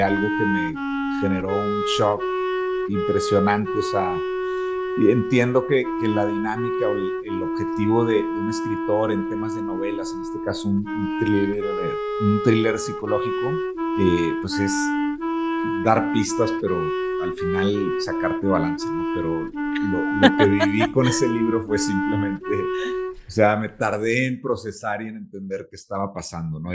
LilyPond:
\new Staff \with { instrumentName = "clarinet" } { \time 4/4 \tempo 4 = 83 dis'4 cis'4 gis'4 fis'4 | gis'4 fis'2. | e'4 fis'4 e'2~ | e'2. dis'4 |
gis'2 fis'4 e'4 | d'4 e'4 d'8 e'8 fis'4 | g'8 fis'8 e'8 d'8 e'4 d'4~ | d'4 e'4 d'4 fis'4 | }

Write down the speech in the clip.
algo que me generó un shock impresionante, o sea, entiendo que, la dinámica o el, objetivo de, un escritor en temas de novelas, en este caso un, un, thriller, un thriller psicológico, eh, pues es dar pistas, pero al final sacarte balance, ¿no? Pero lo, lo que viví con ese libro fue simplemente, o sea, me tardé en procesar y en entender qué estaba pasando, ¿no?